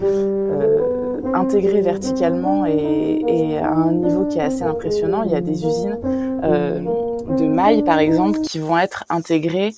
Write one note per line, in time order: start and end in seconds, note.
0.00 0.59 G3
0.59 0.79 A3
0.79 1.19 B3
1.23 1.61 C4
1.61 2.01 G3
2.03 2.43 C4
2.43 2.83 D4
2.83 3.22 D#4
3.22 3.60 A#3
3.60 4.01 D#4
4.03 4.41 D4
4.41 4.61 C4
4.61 4.82 A#3
4.84 5.04 G#3
5.04 5.23 G3
5.23 5.62 F3
5.62 6.02 A#3
6.02 6.43 C4
6.46 6.85 F3
6.85 7.25 A#3
7.28 7.63 C4
7.63 8.04 D4
8.06 8.47 D#4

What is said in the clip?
euh, euh, intégrées verticalement et, à un niveau qui est assez impressionnant. Il y a des usines de mailles, par exemple, qui vont être intégrées